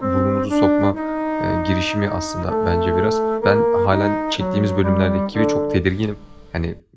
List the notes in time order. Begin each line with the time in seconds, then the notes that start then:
0.00 C4
0.49 D4
0.93 D#4
2.48 A3
3.40 A#3
3.91 D#4
4.38 F#3
4.82 G3
5.33 D3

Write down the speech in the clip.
burnumuzu sokma e, girişimi aslında bence biraz. Ben halen çektiğimiz bölümlerdeki gibi çok tedirginim. Hani